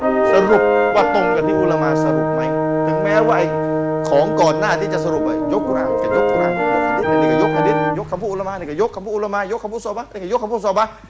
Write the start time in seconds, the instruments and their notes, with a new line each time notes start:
0.00 tuba C4, trombone D#4, horn G4, trumpet D#5
0.26 tuba A#3
0.47 tuba G#3, horn C5, trumpet F5
0.95 tuba A#3, trombone D4, horn A#4
1.39 tuba D#3, trombone D#4, trumpet G5
5.16 tuba D#4
5.39 tuba D4
5.64 tuba C4, horn C5
5.89 tuba A#3
6.09 tuba G#3, trumpet F5
6.33 tuba F3
6.56 tuba A#3, trombone D4, horn A#4
7.02 tuba D#3, trombone D#4, trumpet G5
7.52 trombone D4